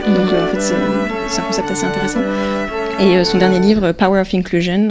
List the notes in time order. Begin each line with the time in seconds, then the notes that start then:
0.00 B3 D4 F#4 D5
0.26 A3
0.52 G3 B4 E5
1.08 A3 C#4 A4
1.60 D3 D4 F#5
2.12 G3 B4 E5
2.67 A3 C#4 A4
3.20 D3 A3 F#5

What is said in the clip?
Mhm. Donc en fait, c'est un concept assez intéressant. Et euh, son dernier livre, Power of Inclusion,